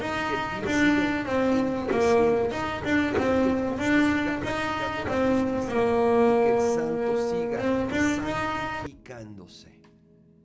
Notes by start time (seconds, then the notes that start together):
0.00 D#4
0.65 D4
1.25 C4
1.91 A#3
2.51 D#4
2.84 D4
3.17 C4
3.78 D4
4.43 D#4
5.07 C4
5.68 A#3
7.57 C4
7.91 D4
8.22 D#4